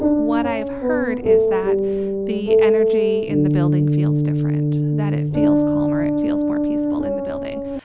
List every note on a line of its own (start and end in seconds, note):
0.00 0.41 D4
0.41 0.81 C#4
0.81 1.23 B3
1.24 1.63 A3
1.63 2.45 G3
2.45 3.27 A3
3.27 5.33 D3
5.34 6.98 D4
6.99 7.79 C#4